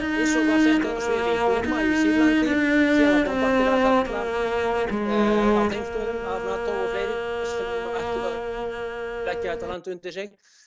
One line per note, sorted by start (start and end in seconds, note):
0.00 0.81 D#4
0.83 1.64 A#3
1.64 2.45 D#4
2.45 3.26 D4
3.26 4.05 C4
4.05 4.86 A#3
4.90 5.71 G#3
5.72 9.74 A#3